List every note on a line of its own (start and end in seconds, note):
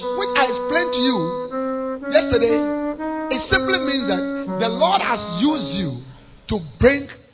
0.00 1.49 B3
1.49 1.99 C4
2.00 2.46 C#4
2.46 2.96 D4
2.98 3.47 D#4
3.48 3.97 C4
3.97 4.46 C#4
4.46 4.95 F#3
4.96 5.45 G#3
5.45 5.94 C#3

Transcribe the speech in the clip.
which I explained to you yesterday. It simply means that the Lord has used you to bring